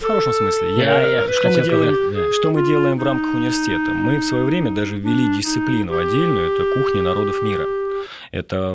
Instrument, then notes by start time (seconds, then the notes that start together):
clarinet
0.01 A4
0.85 A#4
1.28 B4
1.70 G4
2.12 G#4
2.53 F4
2.95 D#4
5.03 D4
5.41 D#4
5.88 G4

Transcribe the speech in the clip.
в хорошем смысле. Я... Я, я что, мы делаем... Да. что мы делаем в рамках университета? Мы в свое время даже ввели дисциплину отдельную, это кухня народов мира. Это